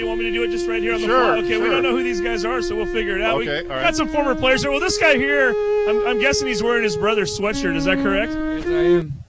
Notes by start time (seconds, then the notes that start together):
0.00 F4
3.74 D#4
4.49 G#4
7.51 C#4
8.23 D#4
8.64 F4